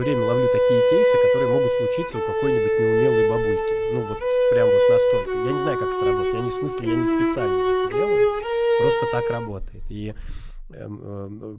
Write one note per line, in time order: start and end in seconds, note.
0.00 2.11 B4
2.12 4.20 A4
4.20 5.25 B4
5.25 6.83 F#4
6.85 7.37 E4
7.37 7.90 F#4
7.91 8.43 G#4
8.43 9.48 A#4